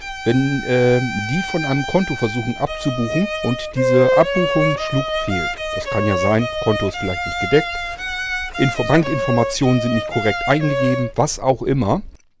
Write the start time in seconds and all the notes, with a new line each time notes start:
0.00 G5
2.66 D#5
3.76 C5
4.24 C#5
4.76 D#5
5.29 F5
5.57 D#5
5.85 C#5
6.38 D#5
6.93 F5
7.97 F#5
8.53 F5
8.75 D#5
9.02 C#5
9.62 D#5
10.10 F5
10.60 C#5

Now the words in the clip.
wenn äh, die von einem Konto versuchen abzubuchen und diese Abbuchung schlug fehl. Das kann ja sein, Konto ist vielleicht nicht gedeckt, Info Bankinformationen sind nicht korrekt eingegeben, was auch immer.